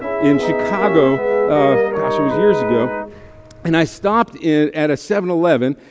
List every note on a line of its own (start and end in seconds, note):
0.00 0.39 C#4
0.00 0.38 E4
0.00 0.74 G#4
0.00 1.54 E5
0.40 0.76 B3
0.40 0.79 D#4
0.74 1.14 A#3
0.74 1.14 C#4
0.74 1.13 G4
1.14 1.52 G#3
1.14 1.52 B3
1.14 1.52 G#4
1.52 2.30 G3
1.52 1.93 A#3
1.52 2.29 A#4
1.52 1.92 D#5
1.92 3.09 D#4
1.92 2.29 C#5
2.29 3.07 G#3
2.29 3.07 G#4
2.29 3.06 B4